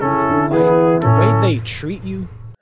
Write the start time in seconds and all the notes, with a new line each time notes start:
0.00 C#3 C#4 E4 A4
0.28 D3
0.50 E3 B3 G#4
1.01 A2 C#4 A4